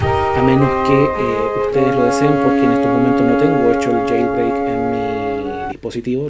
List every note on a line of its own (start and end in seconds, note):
0.00 0.57 D#4
0.00 1.13 G4
0.00 0.58 A#4
0.00 1.70 D#5
0.58 1.15 C4
0.58 1.72 C5
1.15 1.70 G#3
1.15 5.72 G#4
1.70 5.70 C#4
1.70 5.72 C#5
1.70 5.43 F5
5.43 5.72 F#5